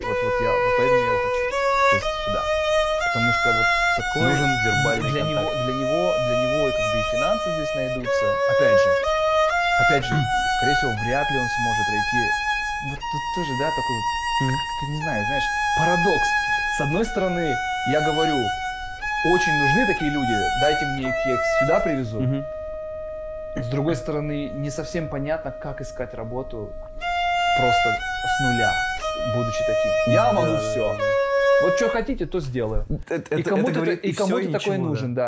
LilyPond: \new Staff \with { instrumentName = "violin" } { \time 4/4 \tempo 4 = 60 b'4. cis''8 dis''4 f''4 | fis''4 dis''2. | cis''4 dis''8 f''8 fis''4 gis''4~ | gis''4 ais''2 gis''4~ |
gis''4 fis''2 gis''4 | fis''4 e''4 dis''2~ | dis''2. f''4 | fis''4 dis''2 cis''4 | }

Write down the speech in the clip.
Вот, вот я, вот поэтому я его хочу. То есть сюда. Потому что вот такой... Нужен вербальный для контакт. Него, для него, для него и как бы и финансы здесь найдутся. Опять же, опять же, скорее всего, вряд ли он сможет найти... Вот тут тоже, да, такой вот, как, не знаю, знаешь, парадокс. С одной стороны, я говорю, очень нужны такие люди, дайте мне их, я их сюда привезу. С другой стороны, не совсем понятно, как искать работу просто с нуля, будучи таким. Я да, могу да, все. Да, да. Вот что хотите, то сделаю. Это, и кому-то, и кому такой ничего, нужен, да.